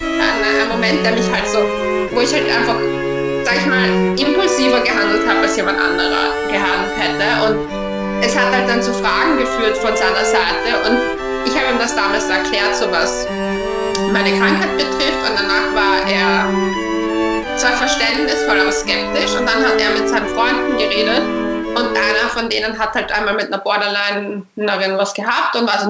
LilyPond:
<<
  \new Staff \with { instrumentName = "violin" } { \time 4/4 \tempo 4 = 86 e''4 dis''2 cis''4~ | cis''2 d''4 e''4 | fis''2. d''4~ | d''4 e''4 f''4 g''4 |
a''2. ais''4~ | ais''4 a''2 b''4~ | b''8 a''8 g''4 fis''4 e''4~ | e''4 d''2 cis''4 | }
  \new Staff \with { instrumentName = "violin" } { \time 4/4 dis''8 cis''4. c''4 gis'4~ | gis'4 ais'4 b'4 a'4~ | a'2. b'4~ | b'4 c''2 b'4 |
e''4 d''2.~ | d''4 e''4 d''2 | cis''4 d''4 a'4 b'4 | a'8 g'8 fis'4 e'2 | }
  \new Staff \with { instrumentName = "viola" } { \time 4/4 e'8 gis'8 a'4 gis'8 fis'8 f'4~ | f'4 fis'2 e'4 | d'1 | g'2 a'4 g'4~ |
g'4 fis'2 g'4~ | g'2 fis'4 g'8 fis'8 | e'4 d'2. | cis'4 d'4 b4 a4 | }
  \new Staff \with { instrumentName = "cello" } { \time 4/4 cis'4 fis4 gis4 cis4~ | cis4 fis4 b4 cis'4 | d'2 d4 g4~ | g4 c'4 a4 e'4 |
c'4 d'4 b4 g8 a8 | g4 c'4 d'4 g4 | a4 b8 cis'8 d'4 gis4 | a4 b4 gis4 a4 | }
>>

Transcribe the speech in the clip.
ein, ein Moment, der mich halt so, wo ich halt einfach, sag ich mal, impulsiver gehandelt habe, als jemand anderer gehandelt hätte. Und es hat halt dann zu Fragen geführt von seiner Seite. Und ich habe ihm das damals erklärt, so was meine Krankheit betrifft. Und danach war er zwar verständnisvoll, aber skeptisch. Und dann hat er mit seinen Freunden geredet und einer von denen hat halt einmal mit einer Borderlinerin was gehabt und war so,